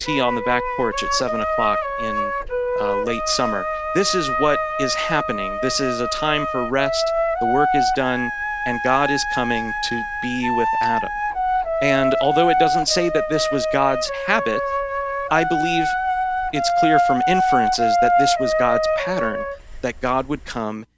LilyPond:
\new Staff \with { instrumentName = "flute" } { \time 4/4 \tempo 4 = 98 b'4. cis''8 dis''4 cis''4 | b'4 dis''2.~ | dis''2. e''4 | fis''4 gis''2.~ |
gis''4 a''4 gis''8 fis''8 e''4 | fis''4 dis''2 cis''4~ | cis''4 fis''2 f''4 | fis''4 f''4 dis''4 cis''4 | }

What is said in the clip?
tea on the back porch at 7 o'clock in uh, late summer. This is what is happening. This is a time for rest. The work is done, and God is coming to be with Adam. And although it doesn't say that this was God's habit, I believe it's clear from inferences that this was God's pattern, that God would come